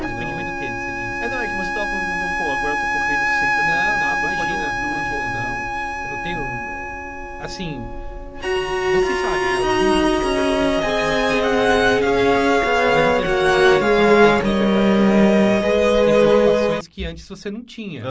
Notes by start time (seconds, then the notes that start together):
0.00 C#4 F4 C#5 G#5
8.41 F#4 A#5
9.03 F4
9.61 D#4 D#5
10.23 C#4
10.81 C4 G#4 G#5
11.43 F#5
12.01 C#4 C#5 F5
12.63 B3
13.22 A#3 F#4 F#5
13.80 G#3 G#4 F5
14.41 G3 A#4 D#5
15.61 G#3 G#4 B4